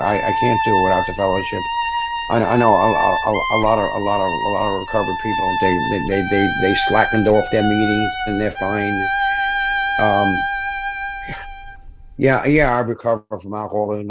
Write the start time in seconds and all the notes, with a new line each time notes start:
0.00 A5
1.17 A#5
2.43 A5
3.33 C6
3.66 A#5
4.87 A5
6.10 G5
7.33 F#5
8.54 G5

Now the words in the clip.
I, I can't do it without the fellowship. I, I know a, a, a, lot of a lot of a lot of recovered people. They they they they slackened off their meetings and they're fine. Um, yeah, yeah, I recover from alcoholism.